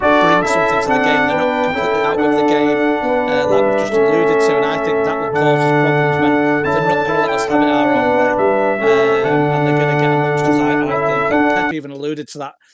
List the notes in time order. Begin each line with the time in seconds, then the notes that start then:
0.00 D4 F#4 A4 D5
0.42 C#4 E4 E5
0.86 C4 D4 F#5
1.29 B3 B4 G5
1.72 C#4 E4 A4
2.15 D4 F#5
3.01 B3 B4
3.48 G3 E5
3.90 A3 C#4 A4
5.31 D3 D4 F#5
6.18 D4
6.63 C#4 E4 A5
6.84 D4
7.07 E4
7.27 G5
7.48 D4 F#5
7.93 B3 B4
8.37 G3 E5
8.78 A3 C#4 A4
9.23 D3 D4 F#5
10.44 D4
10.86 C#4 E4 E5
11.29 D4 F#5